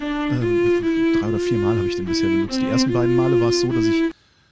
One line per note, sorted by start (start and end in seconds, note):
0.00 0.40 D4
0.41 0.82 F4
0.82 1.23 E4
1.23 2.05 F4
2.07 2.48 E4
2.48 2.88 C4
2.88 3.70 F4
3.70 4.11 E4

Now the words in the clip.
Äh, drei oder vier Mal habe ich den bisher benutzt. Die ersten beiden Male war es so, dass ich